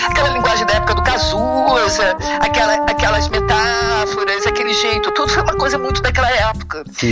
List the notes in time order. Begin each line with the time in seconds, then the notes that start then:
0.00 F4
1.10 D#4
2.21 D4
3.31 G4
4.38 G#4
5.49 G4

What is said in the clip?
aquela linguagem da época do Cazuza, aquela, aquelas metáforas, aquele jeito, tudo foi uma coisa muito daquela época.